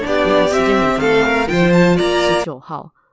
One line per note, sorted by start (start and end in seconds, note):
0.00 0.51 B3
0.00 0.48 D4
0.00 0.53 D5
0.06 1.00 G4
0.51 1.00 C4
0.51 1.47 C4
0.51 0.99 E5
0.99 1.49 A3
0.99 1.24 A4
0.99 1.47 F5
1.24 1.48 A#4
1.47 1.98 F3
1.47 2.43 F4
1.47 1.96 C5
1.47 1.72 G5
1.72 1.97 A5
1.96 2.44 A#3
1.96 2.44 D5
1.96 2.44 A#5